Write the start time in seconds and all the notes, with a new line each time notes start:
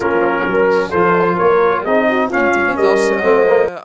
0.00 A#3 C#4 F4 A#4
0.46 F#3 A#4
0.89 F3 F4 A4 C5
1.35 A#3 A#4 C#5
1.83 C4 D#4 G#4 D#5
2.09 F#4
2.28 C#4 F4 F5
2.75 G3 A#4 D#5
3.22 A3 C4 C5
3.48 A#3